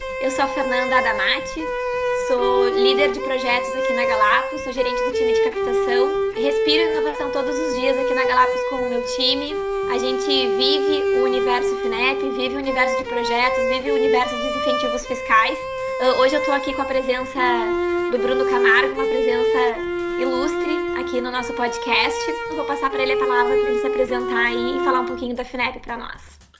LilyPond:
\new Staff \with { instrumentName = "violin" } { \time 4/4 \tempo 4 = 76 c''2 b'4 g'4 | c''2 b'8 a'8 g'4 | a'4 b'2. | g'1 |
c''8 ais'8 c''8 a'8 d''4 c''4~ | c''2 f'4 g'4 | a'4 f'2 ais'4~ | ais'4 gis'4. fis'8 f'4 | }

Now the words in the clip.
Eu sou a Fernanda Adamati, Sou líder de projetos aqui na Galapos, sou gerente do time de captação. Respiro inovação todos os dias aqui na Galapos com o meu time. A gente vive o universo FINEP, vive o universo de projetos, vive o universo dos incentivos fiscais. Ah, hoje eu estou aqui com a presença do Bruno Camargo, uma presença ilustre aqui no nosso podcast. Vou passar para ele a palavra para ele se apresentar e falar um pouquinho da FINEP para nós.